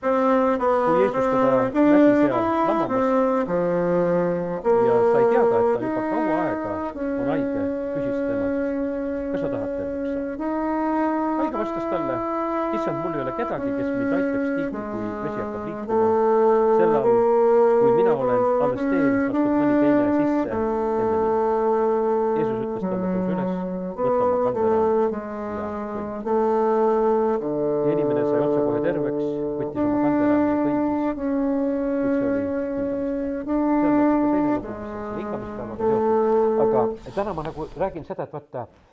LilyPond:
\new Staff \with { instrumentName = "bassoon" } { \time 4/4 \tempo 4 = 52 c'8 b8 c'8 d'8 e'8 c'8 f4 | ais4 dis'4 cis'2~ | cis'4 dis'4 e'4.~ e'16 cis'16~ | cis'8. gis4 a4 ais4 b16~ |
b16 cis'8 d'4 a2 fis16~ | fis8. b8 a8 gis4 a4 d16~ | d4.~ d16 d'4~ d'16 cis'4~ | cis'4 d'4 gis4 a4 | }